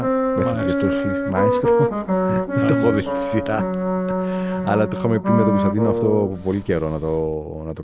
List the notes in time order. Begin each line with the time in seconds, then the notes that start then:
0.00 C4
0.55 C#4
1.34 B3
1.63 A#3
1.89 G#3
2.07 F#3
2.47 C#4
3.04 C#3
3.57 F#3
5.23 G3
5.74 A#2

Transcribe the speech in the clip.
Μαέστρο. Μαέστρο. Δεν το έχω δει τη σειρά. Αλλά το είχαμε πει με τον Κωνσταντίνο αυτό από πολύ καιρό να το, να το